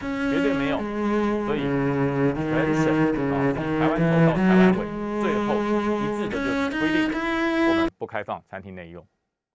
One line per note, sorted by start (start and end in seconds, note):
0.01 0.78 C#4
0.78 1.57 G#3
1.57 2.35 C#3
2.35 3.14 D#3
3.16 3.55 C#3
3.56 3.96 D#3
3.97 4.35 E3
4.35 4.73 F#3
4.73 6.31 G#3
6.32 6.71 C#4
6.71 7.11 D#4
7.12 7.88 E4